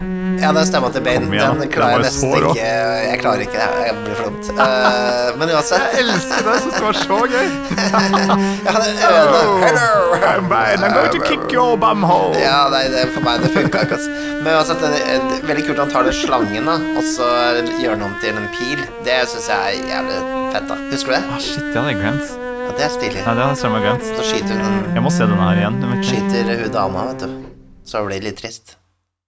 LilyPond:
\new Staff \with { instrumentName = "cello" } { \time 4/4 \tempo 4 = 70 fis4 dis4 cis4 b,4 | b8 ais8 gis4 ais4 c'4 | cis'4 g4 gis4 ais4 | ais,4 dis2 dis'4 |
d'4 c'4 d'4 dis'4 | e'4 f'4 ais4 c'4 | cis'4 d'4 b4 c'8 b8 | a8 g8 f4 g4 c4 | }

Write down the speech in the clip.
Ja, det stemma til Bane, igjen, den klarer jeg nesten ikke Jeg klarer ikke det. Jeg blir for dumt. Uh, men uansett Jeg elsker det! Jeg syns det var så gøy. Ja, det øde Hello! I'm Bane, I'm going to kick your bumhole. Ja, nei, det, for meg det funka ikke. altså. Men uansett, det det veldig kult han tar den slangen, da, og så gjør den om til en pil. Det syns jeg er jævlig fett, da. Husker du det? Ah, shit, det hadde jeg glemt. Ja, det er stilig. Nei, det hadde jeg glemt. Så skyter hun Jeg må se denne her igjen. Skyter hun dama, vet du. Så blir det litt trist.